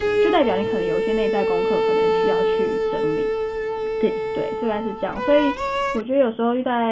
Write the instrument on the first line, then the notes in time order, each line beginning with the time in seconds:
violin
0.00 G#4
0.41 A4
5.15 B4
5.56 C#5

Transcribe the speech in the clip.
就代表你可能有一些内在功课，可能需要去整理。对对，大概是这样。所以我觉得有时候遇到，